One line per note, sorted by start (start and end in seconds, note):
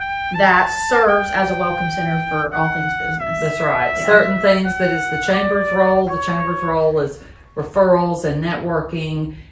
0.00 0.34 G5
0.34 1.06 A5
1.07 2.50 G5
2.51 3.19 F#5
3.19 4.62 E5
4.63 5.32 F#5
5.32 6.04 D5
6.07 6.79 C#5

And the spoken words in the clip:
that serves as a welcome center for all things business. That's right. Yeah. Certain things that is the chamber's role. The chamber's role is referrals and networking